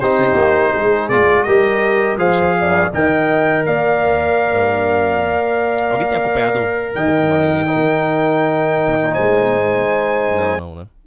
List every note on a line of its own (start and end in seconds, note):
0.00 0.36 C4
0.00 1.11 D#4
0.00 0.72 G4
0.00 1.09 C5
0.36 0.73 A#3
0.72 1.46 G#3
0.72 1.45 G#4
1.09 1.47 F4
1.09 1.43 D5
1.43 2.17 G3
1.43 2.18 G4
1.43 2.18 A#4
1.43 2.16 D#5
2.17 2.90 F3
2.17 2.91 G#4
2.17 2.55 C5
2.17 2.92 F5
2.59 2.93 D5
2.93 3.66 D#3
2.93 7.66 A#4
2.93 3.67 D#5
2.93 3.65 G5
3.65 6.95 A#3
3.65 6.95 D5
3.65 6.95 F5
6.95 9.14 D#3
6.95 7.67 D#5
6.95 9.14 G5
7.66 10.59 D#4
7.66 9.13 A#4
9.13 10.59 G#3
9.13 10.59 C5
9.13 10.59 G#5